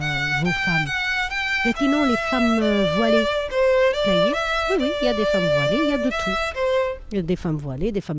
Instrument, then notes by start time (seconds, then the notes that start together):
violin
0.00 F#5
0.44 G5
0.86 F#5
1.30 G5
1.76 E5
2.61 D5
3.50 C5
3.93 D5
4.33 E5
4.79 D5
6.10 E5
6.54 C5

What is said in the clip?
فو فام قالت لي نون لي فام فوالي قلت لها وي وي يا دي فام فوالي يا دو تو des femmes voilées, des femmes